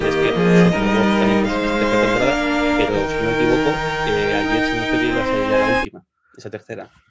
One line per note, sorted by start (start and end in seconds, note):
0.00 0.35 D#3
0.00 0.73 A#3
0.00 0.34 G4
0.00 1.43 D#5
0.35 0.71 F3
0.35 0.71 G#4
0.71 1.49 G3
0.71 2.19 D#4
0.71 1.45 A#4
1.43 2.19 G#3
1.43 2.19 C5
1.43 2.90 F5
2.19 2.92 A#3
2.19 2.90 D4
2.19 5.12 A#4
2.90 4.39 D#3
2.90 5.83 D#4
2.90 5.49 G5
4.39 5.09 D#4
5.09 5.82 C4
5.09 5.85 C5
5.51 5.85 G#5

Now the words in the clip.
Ya es que se renovó también por su tercera temporada, pero si no me equivoco, eh, ayer se anunció que iba a ser ya la última, esa tercera.